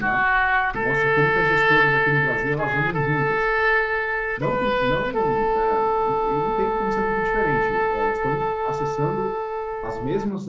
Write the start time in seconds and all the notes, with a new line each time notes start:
0.00 F#4
0.74 A4
2.57 G#4
2.93 A4
4.40 B4
5.14 A4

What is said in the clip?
né? Que mostra como que as gestoras aqui no Brasil, elas andam juntas. Não, não, é, não tem como ser muito diferente. Elas estão acessando as mesmas